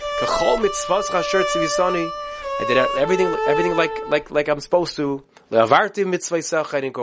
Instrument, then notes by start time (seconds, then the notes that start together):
violin
0.00 D5
0.30 E5
0.61 D5
2.42 C#5
3.01 A4